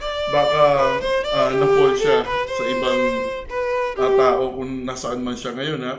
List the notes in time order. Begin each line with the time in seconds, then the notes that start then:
0.00 D5
0.77 B4
1.01 C5
1.24 D5
1.51 G4
1.99 A4
2.25 B4
2.46 C5
3.49 B4
3.95 G4